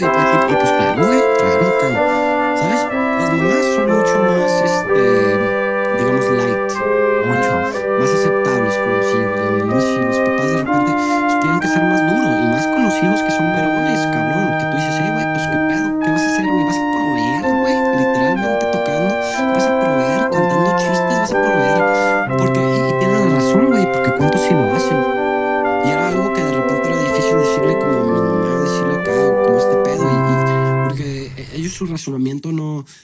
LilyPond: <<
  \new Staff \with { instrumentName = "trumpet" } { \time 4/4 \tempo 4 = 62 c''8 g''8 f''2 e''4 | d''2. c''4 | d''2 dis''4 f''4 | g''1~ |
g''8 gis''8 ais''4 a''4 g''4~ | g''4 a''4 g''8 f''8 e''4~ | e''8 f''8 g''4. f''8 e''4~ | e''4 d''2 c''4 | }
  \new Staff \with { instrumentName = "horn" } { \time 4/4 g'4 c''4 d''4. c''8~ | c''4 b'2 c''8 f''8 | b'2 c''4 ais'4~ | ais'1~ |
ais'2 c''4 d''4 | c''2 b'4 g'4~ | g'1 | a'2 g'2 | }
  \new Staff \with { instrumentName = "trombone" } { \time 4/4 e'8 d'8 e'4 d'4 e'8 g'8 | a'8 d'8 g'2~ g'8 c'8 | g'2. f'4 | dis'1~ |
dis'4 f'2. | e'4 f'8 e'8 d'4 c'4~ | c'4 d'8 c'8 d'4 c'4~ | c'2 b4 e'4 | }
  \new Staff \with { instrumentName = "tuba" } { \time 4/4 c'8 b8 a4 b4 c'4 | f4 g2 gis4 | g2 c'4 d'4 | dis'2 dis2 |
dis'4 d'4 c'4 ais4 | c'4 f4 g4 c4 | c'4 b2 c'8 b8 | a8 g8 f4 g4 c4 | }
>>